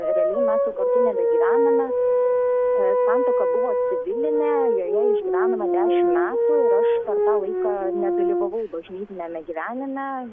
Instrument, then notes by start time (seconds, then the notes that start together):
horn
0.00 D#5
0.33 C#5
0.76 B4
1.12 A#4
1.86 B4
4.09 A#4
4.84 G#4
5.21 F#4
5.57 F4
6.30 A#4
7.04 G#4
7.40 F#4
7.79 F4